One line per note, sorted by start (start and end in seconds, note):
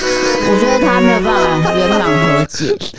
0.00 0.20 B3
0.00 0.79 D#4
0.00 0.40 F#4
0.00 0.81 B4
0.20 0.38 A#3
0.38 0.79 G#3
0.38 0.61 G#4
0.61 1.00 B4
0.81 1.22 F#3
0.81 1.62 F#4
0.81 1.22 C#5
1.00 1.21 A#4
1.21 1.63 B3
1.21 1.62 B4
1.21 2.04 D#5
1.62 2.05 C4
1.62 2.43 G#4
1.62 2.04 D#5
2.04 2.46 C#4
2.04 2.45 C#5
2.04 2.44 E5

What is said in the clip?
我觉得他没有办法圆满和解。